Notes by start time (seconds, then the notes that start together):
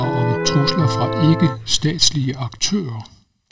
0.00 E3 D4 G#4 B4
0.40 C4
0.77 A2 E4 A4